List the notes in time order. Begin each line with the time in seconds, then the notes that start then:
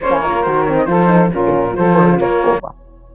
0.00 A#3 C#4 C5 C#5
0.20 F4 A#4
0.42 D#3 F#4 C5
0.63 C4 C#5
0.76 D#5
0.85 F3 F4 A4 C5
1.06 D#4
1.31 A#2 C#4 F4 A#4
1.72 F3 F4 A4 C5
2.17 A#3 A#4 C#5